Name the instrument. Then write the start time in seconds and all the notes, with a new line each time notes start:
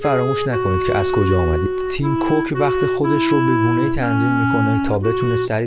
clarinet
0.00 G#4
0.49 F#4
2.00 E4
2.52 F#4
3.00 E4
3.98 C#4
5.00 F#4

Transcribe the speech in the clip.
فراموش نکنید که از کجا آمدید. تیم کوک وقت خودش رو به گونه تنظیم می‌کنه تا بتونه سری